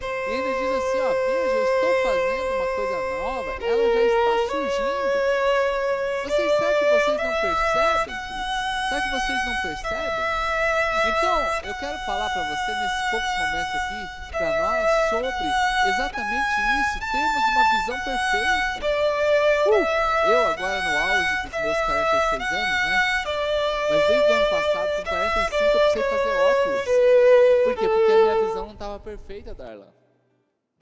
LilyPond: \new Staff \with { instrumentName = "violin" } { \time 4/4 \tempo 4 = 67 c''1 | ais'4 cis''2 d''4 | e''4 fis''2 e''4~ | e''4 fis''2. |
e''4 fis''4 gis''4 a''4 | fis''4 d''4 e''4 fis''4 | e''4 fis''4 d''2 | e''8 d''8 cis''4 b'4 a'4 | }